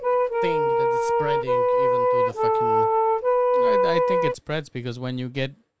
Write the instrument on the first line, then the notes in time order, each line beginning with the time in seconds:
saxophone
0.00 B4
0.29 A#4
1.44 B4
2.34 A4
3.21 B4